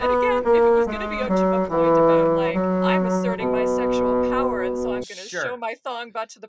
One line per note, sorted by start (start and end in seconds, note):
0.00 0.41 B3
0.44 0.86 A#3
0.86 1.28 G#3
1.28 1.68 F#3
1.68 2.53 E3
2.53 3.37 F#3
3.38 5.04 B2